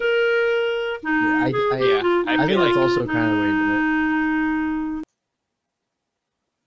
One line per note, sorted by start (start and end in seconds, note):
0.00 1.00 A#4
1.02 1.50 D#4
1.50 1.75 G#4
1.77 2.00 G4
2.00 2.24 F4
2.24 2.49 D#4
2.53 3.03 F4
3.05 5.04 D#4